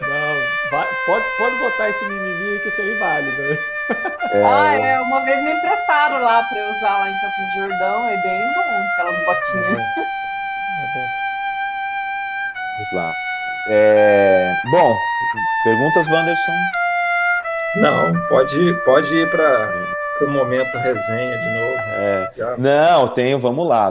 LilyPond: \new Staff \with { instrumentName = "trumpet" } { \time 4/4 \tempo 4 = 86 d''4 c''2 d''4~ | d''2 f''2~ | f''4 g''2 f''4~ | f''4 dis''8 d''8 g''2~ |
g''2 fis''2 | g''4 ais''4 a''4 g''4 | f''4 e''4 d''2~ | d''4. e''16 f''16 e''2 | }